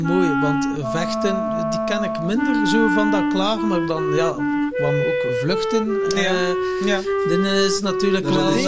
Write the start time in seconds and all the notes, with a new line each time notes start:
0.00 C#4
0.80 A3
2.33 D4
3.52 E4
3.93 F#4
4.33 D4
4.71 B4
5.47 A4
5.86 G4
6.25 F#4
7.02 G4
7.83 F#4
8.21 E4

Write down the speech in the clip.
mooi, want vechten, die ken ik minder zo van dat klaar, maar dan ja, kwam ook vluchten. Ja. Eh, Ja. dit is natuurlijk Daar wel... eh, die,